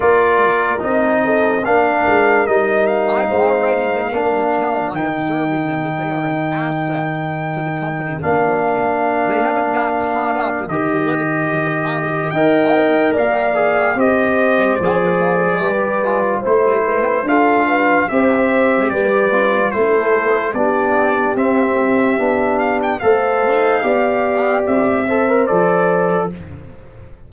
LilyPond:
<<
  \new Staff \with { instrumentName = "trumpet" } { \time 4/4 \tempo 4 = 73 d''4 dis''4 f''4 dis''8 f''8~ | f''2 g''2~ | g''2 f''2~ | f''4 dis''2 g''4 |
f''4 dis''4 d''2 | c''4 f''4 e''4 d''4 | c''4 d''4 e''4. f''16 g''16 | f''2 e''4 d''4 | }
  \new Staff \with { instrumentName = "horn" } { \time 4/4 ais'4. a'8 ais'2 | c''4 ais'2.~ | ais'1~ | ais'2. dis''4 |
d''4 c''2 b'4 | c''8 b'8 a'8 b'8 c''4 b'4 | a'4 g'2. | c''4 d''4. c''4. | }
  \new Staff \with { instrumentName = "trombone" } { \time 4/4 f'4 dis'4 d'4 dis'4~ | dis'4 d'4 dis'2~ | dis'2 d'2~ | d'4 g'2 ais'4~ |
ais'8 gis'8 g'4 gis'4 g'8 f'8 | e'4 f'4 g'4. f'8 | e'4 d'4 c'4 d'4 | a'4 g'4. a'16 ais'16 a'4 | }
  \new Staff \with { instrumentName = "tuba" } { \time 4/4 ais4 c'4 ais8 gis8 g4 | gis4 ais4 dis2~ | dis2 ais2~ | ais4 dis2 dis'4 |
ais4 c'4 f4 g4 | a4 d'4 c'4 g4 | a4 b4 c'4 b4 | a4 b4 c'4 f4 | }
>>